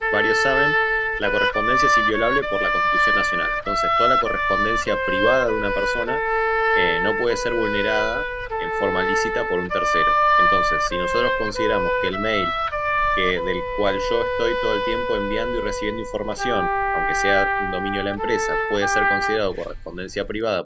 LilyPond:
\new Staff \with { instrumentName = "oboe" } { \time 4/4 \tempo 4 = 99 a'2 b'8 d''4 cis''8 | d''2 e''4 d''4 | c''4 b'4 a'2 | b'2 a'2 |
d''2 c''4 b'4 | e''4 d''4 b'2~ | b'2. g'4~ | g'2 a'4 g'4 | }